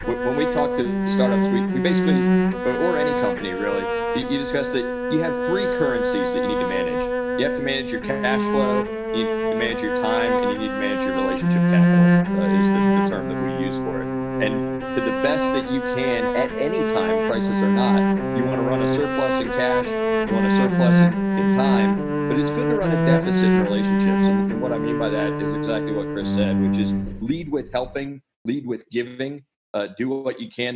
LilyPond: \new Staff \with { instrumentName = "cello" } { \time 4/4 \tempo 4 = 71 b4 g4 fis4 b4 | ais4 b2.~ | b4. gis4 a4 b8~ | b8 c'4 f4 g4 c8~ |
c4. c'4 b4 a8~ | a8 g4 c4 c'8 b8 a8 | g8 f8 g4 d4 e8 fis8 | g4 d2 g,4 | }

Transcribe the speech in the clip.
When we talk to startups, we, we basically or any company really, you discuss that you have three currencies that you need to manage. You have to manage your cash flow, you need to manage your time, and you need to manage your relationship capital, uh, is the, the term that we use for it. And to the best that you can at any time, crisis or not, you want to run a surplus in cash, you want a surplus in, in time, but it's good to run a deficit in relationships. And, and what I mean by that is exactly what Chris said, which is lead with helping, lead with giving, uh, do what you can.